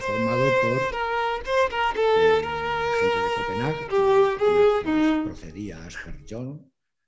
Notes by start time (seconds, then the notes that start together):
0.00 C5
0.92 A#4
1.45 C5
1.70 A#4
1.96 A4
2.43 A#4
3.89 G4
4.38 G#4
4.84 D#4